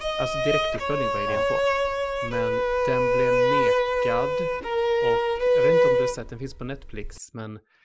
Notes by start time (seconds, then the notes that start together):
0.00 D#5
0.79 C#5
2.30 B4
4.63 A#4
5.39 B4